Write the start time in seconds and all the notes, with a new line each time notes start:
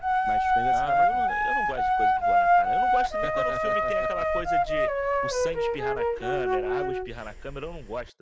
0.00 F#5
0.87 F5
1.08 F#5
1.28 G#5
1.75 F#5
2.20 F5
2.63 F#5
3.10 D#5
4.44 F5
4.66 D#5
4.87 C#5
5.31 B4
5.54 A#4
5.77 G#4
5.96 A#4
6.20 F#4